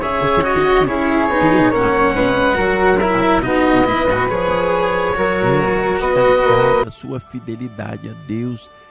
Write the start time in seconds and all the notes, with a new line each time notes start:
0.00 C#3 G#4 C#5 E5
0.42 F#4 D#5
0.86 C#4 E4 G#4 C#5
1.28 B3 D#4
1.70 A#3 C#4 C#5 F#5
2.14 G#3 B4
2.53 F#3 F#4 A#4
2.99 E4 E5
3.42 B3 D#4 F#4 D#5
3.85 E4 B4
4.10 F#4
4.28 F3 G#4 C#5
5.15 F#3 F#4 A#4
5.99 B3 B4 D#5
6.43 A#3